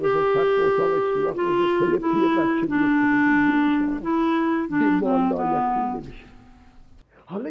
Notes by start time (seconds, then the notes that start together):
0.00 G4
1.35 F4
1.98 E4
2.67 D4
4.01 E4
4.68 D4
5.01 C4
5.34 B3